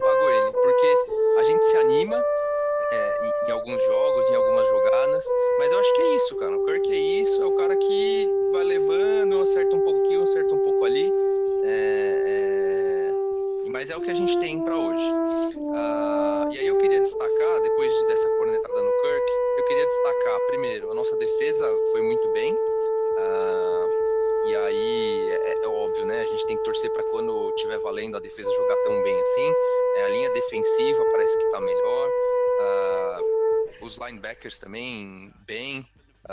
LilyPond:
\new Staff \with { instrumentName = "horn" } { \time 4/4 \tempo 4 = 57 c''8 b'8 a'4 d''4. c''8~ | c''4 b'4 g'2~ | g'1~ | g'4~ g'16 f'8 e'4 d'4 g'16~ |
g'16 a'4. b'2 a'16~ | a'1~ | a'2. b'4~ | b'4 a'4 b'4. a'8 | }